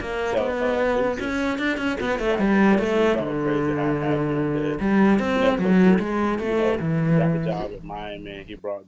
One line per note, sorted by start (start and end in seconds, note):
0.00 0.37 A#3
0.37 1.17 B3
1.19 1.58 C#4
1.58 1.77 D4
1.77 1.97 C#4
2.00 2.19 B3
2.19 2.38 A3
2.38 2.78 G3
2.78 3.18 A3
3.19 4.79 D3
4.80 5.19 G3
5.19 5.58 C4
5.58 5.98 F#3
5.99 6.39 G#3
6.39 6.79 A3
6.79 7.59 E3